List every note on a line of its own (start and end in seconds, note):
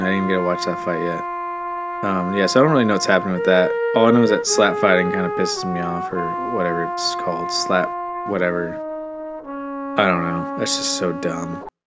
0.00 3.33 F4
3.33 4.44 A#4
4.45 5.56 G#4
5.56 6.11 F#4
6.14 8.35 F4
8.35 9.43 D#4
9.43 11.65 C#4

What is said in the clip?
I didn't even get to watch that fight yet. Um, yeah, so I don't really know what's happening with that. All I know is that slap fighting kind of pisses me off, or whatever it's called, slap whatever. I don't know. That's just so dumb.